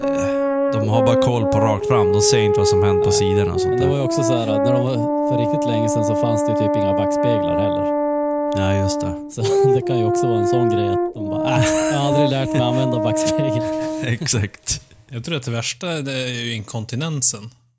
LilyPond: \new Staff \with { instrumentName = "horn" } { \time 4/4 \tempo 4 = 136 cis'2 c'4 cis'4 | gis'1 | fis'4 e'4 cis'4 d'4~ | d'1~ |
d'1~ | d'4~ d'16 g'4 f'4.~ f'16~ | f'4~ f'16 dis'2 d'8. | dis'1 | }